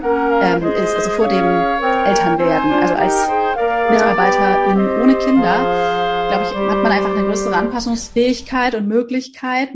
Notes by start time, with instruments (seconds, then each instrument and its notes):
0.00 bassoon A#3, clarinet C#4, oboe A#4, flute F#5
0.29 flute F5
0.59 bassoon G#3, clarinet G#4, oboe C5, flute D#5
1.20 bassoon C#4, oboe C#5, flute F5
1.78 bassoon C4, clarinet A#4, flute G5
2.08 bassoon A#3
2.37 bassoon C4, clarinet D#4, oboe C5, flute G#5
2.67 bassoon D4, clarinet F4
2.95 bassoon D#4, clarinet G4, oboe A#4, flute G5
3.27 clarinet G#4, oboe C5
3.55 bassoon A#3, clarinet A#4, oboe D5, flute F5
3.85 clarinet G#4
4.15 bassoon B3, clarinet G4, flute G5
4.73 bassoon C4, oboe C5, flute D#5
5.35 bassoon F3, clarinet G#4, flute F5
6.52 bassoon G3, clarinet G4, flute D5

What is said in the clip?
ähm, ist, also vor dem Elternwerden, also als Mitarbeiterin ja. ohne Kinder, glaube ich, hat man einfach eine größere Anpassungsfähigkeit und Möglichkeit.